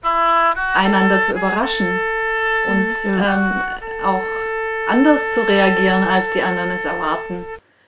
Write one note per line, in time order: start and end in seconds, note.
0.03 0.55 E4
0.55 0.82 F#4
0.83 1.34 A4
1.34 1.61 G#4
1.61 3.24 A4
3.24 3.78 F#4
3.80 7.59 A4